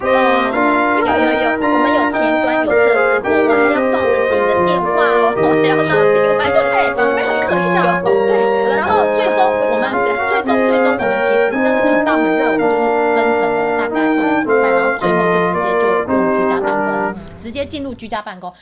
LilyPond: <<
  \new Staff \with { instrumentName = "trumpet" } { \time 4/4 \tempo 4 = 112 dis''4 f''4 g''4 ais''4 | g''4 f''4 g''8 f''8 dis''4~ | dis''4 d''4 dis''2 | f''4 fis''4 gis''4 ais''4~ |
ais''8 gis''2 f''4 dis''8 | f''8 g''4 gis''4 g''4 f''8~ | f''2 g''4 f''4 | dis''4 d''4 c''4 ais'4 | }
  \new Staff \with { instrumentName = "horn" } { \time 4/4 c''4 ais'2.~ | ais'8 dis''8 d''8 c''8 ais'4 c''4~ | c''4 ais'2 c''4 | cis''1~ |
cis''8 c''2 gis'8 ais'8 c''8~ | c''8 cis''4 c''4 ais'4.~ | ais'2. c''4 | a'4 ais'4 g'2 | }
  \new Staff \with { instrumentName = "trombone" } { \time 4/4 g'4 f'4 dis'4 f'4 | dis'4 ais'8 gis'8 g'2 | f'2 g'4 gis'4~ | gis'4 cis'8 dis'8 f'4 ais4~ |
ais8 dis'2 f'8 fis'8 gis'8~ | gis'8 ais'4 dis'2 d'8~ | d'2 dis'8 d'8 c'4 | f'2 dis'4 d'4 | }
  \new Staff \with { instrumentName = "tuba" } { \time 4/4 c'4 d'4 dis'4 d'4 | dis'4 ais4 dis'8 d'8 c'8 ais8 | gis8 f8 ais4 dis4 gis4 | cis'4 ais4 f4 g4~ |
g8 gis2 cis'4 c'8~ | c'8 ais4 c'8 d'8 dis'4 ais8~ | ais2 dis'4 a4 | f4 ais4 c'4 g4 | }
>>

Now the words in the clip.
嗯，因为我们有，有有，我们有前端有测试过，我还要抱着自己的电话哦，我还要到另外一个地方去，有没有很可笑？对，然后最终我们最终最终我们其实真的很到很热，我们就是分成了大概一两个礼拜，然后最后就直接就用居家办公，嗯、直接进入居家办公。